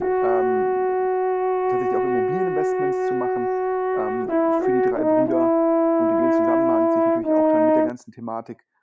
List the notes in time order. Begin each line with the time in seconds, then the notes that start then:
0.00 F#4
4.29 E4
4.61 F#4
4.96 D#4
5.27 E4
7.23 D#4